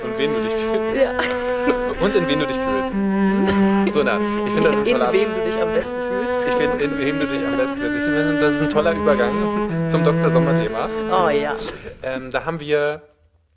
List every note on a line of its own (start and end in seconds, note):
0.00 0.95 A3
0.95 1.92 B3
1.96 2.91 C4
2.91 3.88 G3
3.88 4.85 G#3
4.85 5.82 A3
5.82 6.79 B3
6.80 7.77 C#4
7.77 8.72 D4
8.72 9.69 G#3
9.69 10.66 E3
10.68 11.64 A3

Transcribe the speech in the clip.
und wen du dich fühlst. Ja. Und in wen du dich fühlst. So eine Art. Ich finde das ein In toller wem du dich am besten fühlst. Ich finde, in wem du dich am besten fühlst. Ich finde, das ist ein toller Übergang zum Dr. Sommer-Thema. Oh ja. Ähm, da haben wir